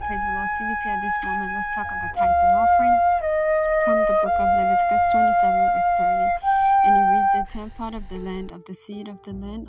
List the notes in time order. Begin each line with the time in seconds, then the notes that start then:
0.00 G#5
2.15 F5
3.21 D#5
4.25 F5
6.40 G5